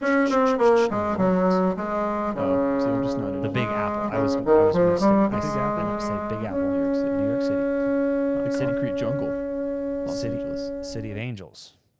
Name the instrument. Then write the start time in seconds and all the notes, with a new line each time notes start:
bassoon
0.01 C#4
0.29 C4
0.57 A#3
0.90 G#3
1.17 F#3
1.76 G#3
2.34 C#3
3.53 G#3
4.11 C#3
4.45 D#3
4.72 F3
4.99 G3
5.30 G#3
6.48 C#4